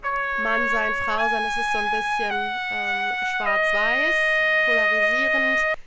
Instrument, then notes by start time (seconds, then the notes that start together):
trumpet
0.03 C#5
1.17 G#5
2.30 F#5
3.45 D#5